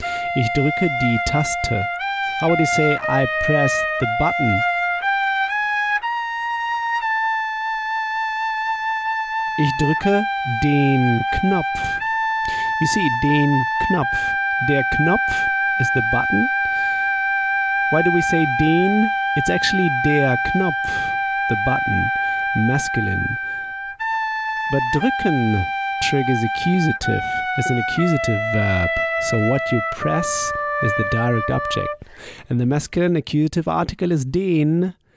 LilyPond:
\new Staff \with { instrumentName = "trumpet" } { \time 4/4 \tempo 4 = 60 f''2 g''8 f''8 dis''4 | f''4 g''8 gis''8 ais''4 a''4~ | a''2 g''2 | a''2 g''2~ |
g''1~ | g''1 | a''4 g''2 fis''4 | e''2 d''2 | }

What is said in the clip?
Ich drücke die Taste. How would you say I press the button? Ich drücke den Knopf. You see, den Knopf. Der Knopf is the button. Why do we say den? It's actually der Knopf, the button, masculine. But drücken triggers accusative. It's an accusative verb. So what you press is the direct object. And the masculine accusative article is den.